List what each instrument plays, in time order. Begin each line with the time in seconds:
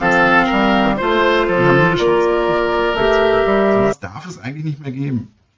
0.00 bassoon F3, clarinet C4, oboe A4, flute F5
0.45 bassoon G3, oboe A#4
0.95 bassoon A3, clarinet F4, flute C5, oboe C5
1.47 bassoon F3, oboe A4
1.97 bassoon A#3, oboe A#4, flute D5
2.93 bassoon A3, clarinet G4, flute E5
3.45 bassoon G3